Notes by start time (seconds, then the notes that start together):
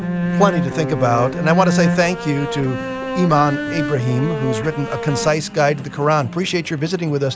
0.00 F3
0.70 C3
1.32 F3
1.99 A#3
2.64 C4
3.32 D4
3.98 A3
4.65 A#3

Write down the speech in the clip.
plenty to think about and i want to say thank you to Ayman Ibrahim who's written a concise guide to the quran appreciate your visiting with us